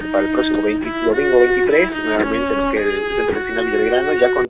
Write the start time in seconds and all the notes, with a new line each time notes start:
0.00 D#4
0.84 E4
1.12 F#4
1.70 E4
1.92 D#4
2.22 C#4
2.76 G#4
3.34 F#4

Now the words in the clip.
para el próximo domingo 23, nuevamente en lo que es el Centro Vecinal de Belgrano, ya con